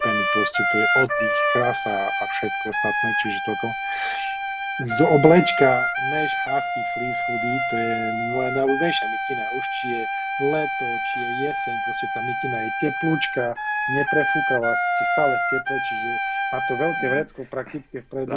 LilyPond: \new Staff \with { instrumentName = "trumpet" } { \time 4/4 \tempo 4 = 111 d''4 f''4 d''4 g''4~ | g''4 gis''4 g''2~ | g''4 f''2 g''4 | f''1 |
g''1~ | g''1~ | g''4 gis''4 g''4 f''4~ | f''4 g''2. | }